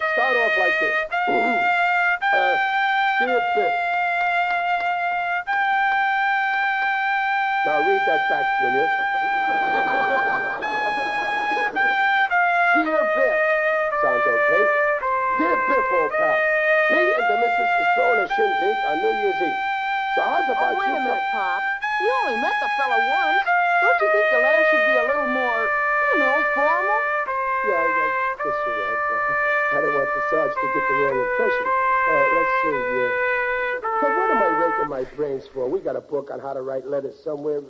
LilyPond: \new Staff \with { instrumentName = "trumpet" } { \time 4/4 \tempo 4 = 55 dis''4 f''4 g''4 f''4~ | f''4 g''2.~ | g''4.~ g''16 gis''4 g''8 f''8 dis''16~ | dis''8. d''4 c''4 dis''4 f''16~ |
f''8. g''2.~ g''16 | gis''4 g''8 f''8 dis''4 d''4~ | d''4 c''4 d''2 | c''8 b'8 c''4 b'4 a'4 | }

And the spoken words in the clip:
Start off like this. uh, Dear Biff. Now read that back, Junior. Dear Biff. Sounds okay. Dear Biff, old pal. Me and the missus is throwing a shindig on New Year's Eve. So how's about Oh, wait you a minute, Pop. You only met the fellow once. Don't you think the letter should be a little more, you know, formal? Yeah, I, I guess you're right. I don't want the Sarge to get the wrong impression. Uh, let's see. Uh, hey, what am I raking my brains for? We got a book on how to write letters somewhere.